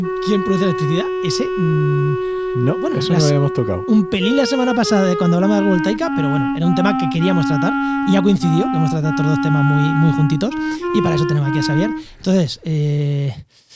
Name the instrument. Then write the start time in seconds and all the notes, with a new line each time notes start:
clarinet
0.00 F#4
4.19 A#4
4.81 G#4
5.37 D#4
6.00 C#4
6.59 C4
7.16 C#4
8.38 C4
9.01 C#4
10.47 D#4
10.79 F4
11.40 D#4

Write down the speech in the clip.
quién produce electricidad. Ese. Mm, no, bueno, eso no lo habíamos tocado. Un pelín la semana pasada de cuando hablamos de agrivoltaica, pero bueno, era un tema que queríamos tratar y ya coincidió que hemos tratado estos dos temas muy, muy juntitos y para eso tenemos aquí a Xavier. Entonces, eh,